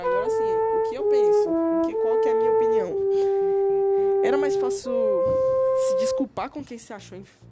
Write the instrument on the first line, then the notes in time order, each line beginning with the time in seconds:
horn
0.01 B4
0.24 A4
0.99 G#4
1.45 E4
1.90 A4
2.89 G4
4.84 C5